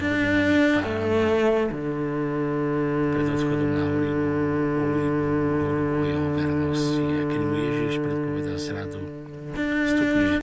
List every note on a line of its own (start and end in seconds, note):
0.00 0.83 D4
0.83 1.70 A3
1.71 9.54 D3
9.55 10.41 D4